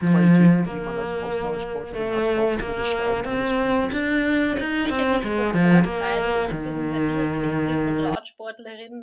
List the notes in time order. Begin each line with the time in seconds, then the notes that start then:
0.01 F3
0.65 A#3
1.94 A3
2.60 A#3
3.24 C4
3.92 D4
4.59 D#4
4.89 C4
5.23 G#3
5.53 F3
5.84 A#3
6.51 D#3